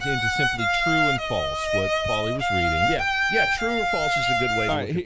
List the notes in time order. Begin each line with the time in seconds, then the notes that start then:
0.00 F#5
0.58 F5
1.17 D#5
2.39 F5
2.98 G5
3.58 F5